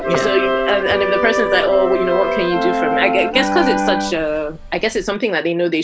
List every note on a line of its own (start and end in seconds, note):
0.00 0.83 C4
0.00 2.48 G4
0.00 0.84 C5
0.00 0.82 E5
0.83 1.65 B3
0.83 1.66 D5
0.83 1.69 D5
1.66 2.09 C4
1.66 3.32 C5
1.66 2.48 E5
2.09 2.50 B3
2.48 3.33 A3
2.48 3.29 C4
2.48 3.31 F5
3.29 4.16 G3
3.29 4.11 D4
3.29 4.14 B4
3.29 4.13 G5